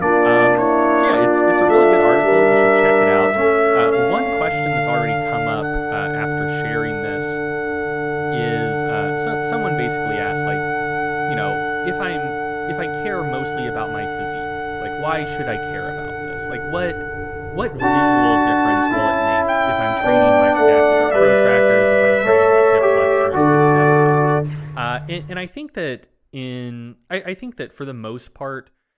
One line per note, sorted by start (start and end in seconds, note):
0.00 1.67 A#3
0.00 3.34 D4
0.00 0.57 F4
0.00 0.56 D5
0.57 1.12 E4
0.57 1.13 C#5
1.14 2.24 F4
1.14 1.69 D5
1.68 2.23 A3
1.68 3.91 E5
2.23 3.34 G3
2.23 3.35 A#4
3.34 4.45 A3
3.34 4.45 C#4
3.34 20.03 A4
3.91 5.58 F5
4.45 17.78 D3
4.45 17.78 D4
5.59 17.78 F#5
17.78 18.92 D4
17.78 18.90 F#4
17.78 19.45 A5
18.90 20.04 C#4
18.90 20.01 E4
19.47 20.55 G5
20.01 20.57 B3
20.01 21.12 D4
20.01 22.24 D5
20.55 21.13 A3
20.55 21.11 F#5
21.11 22.23 G3
21.11 22.25 B4
21.11 23.33 E5
22.23 23.34 A3
22.23 22.81 A4
22.23 23.35 C#5
22.81 23.32 G4
23.32 24.45 D3
23.32 24.43 F#4
23.32 24.47 A4
23.32 24.46 D5